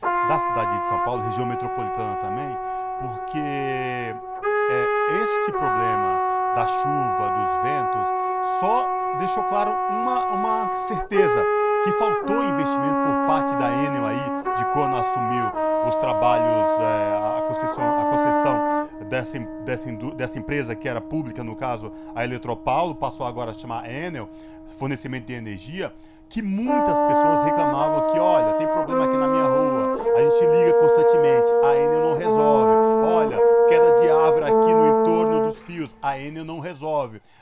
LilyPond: \new Staff \with { instrumentName = "trombone" } { \time 4/4 \tempo 4 = 54 f'4 fis'2. | gis'4 fis'2.~ | fis'2 gis'4 cis'4~ | cis'4 fis'4 dis'2 |
d'4 dis'2.~ | dis'1 | d'4 dis'4 c'4 ais4~ | ais4 a4 ais4 a4 | }